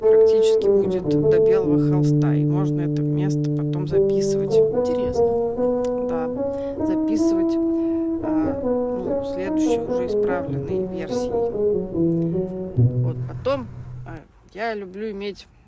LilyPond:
\new Staff \with { instrumentName = "tuba" } { \time 4/4 \tempo 4 = 146 a4. g8 fis8 d8 a4 | d1~ | d4. g4. a8 b8~ | b8 ais4 b2 cis'8~ |
cis'8 dis'4 e'2~ e'8 | dis'8 cis'8 b4 cis'4 dis'8 ais8 | b8 gis8 cis'8 cis8 fis4 b8 ais8 | gis8 fis8 e4 fis4 b,4 | }